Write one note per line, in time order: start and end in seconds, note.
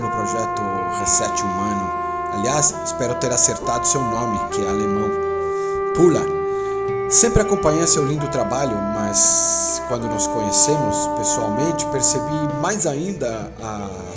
0.00 2.71 F4
2.71 3.62 E4
3.63 4.50 F4
4.50 8.13 G4
8.16 9.98 E4
9.98 12.71 D4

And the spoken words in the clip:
no projeto Reset Humano. Aliás, espero ter acertado seu nome, que é alemão. Pula. Sempre acompanhei seu lindo trabalho, mas quando nos conhecemos pessoalmente, percebi mais ainda a